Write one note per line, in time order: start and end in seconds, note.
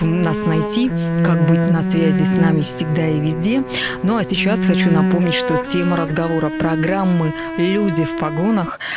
0.00 0.86 G#3
0.88 1.75 E3
1.75 2.59 F#3
2.59 4.33 B2
4.35 5.22 F#3
5.22 5.64 B3
5.64 6.08 C#4
6.11 6.97 D#4
6.97 8.70 E4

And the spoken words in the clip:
нас найти, как быть на связи с нами всегда и везде. Ну а сейчас хочу напомнить, что тема разговора программы «Люди в погонах»